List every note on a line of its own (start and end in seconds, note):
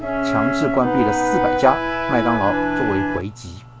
0.00 0.81 C#4
0.00 0.79 C#4
0.00 0.80 G#4
0.00 0.80 E5
0.79 1.61 B3
0.79 1.59 D#4
0.79 3.20 B4
0.79 1.61 F#5
1.61 2.41 E4
1.61 2.39 E4
1.61 3.21 G#5
2.39 3.21 E3
2.39 3.19 D4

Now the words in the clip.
强制关闭了四百家麦当劳作为回击。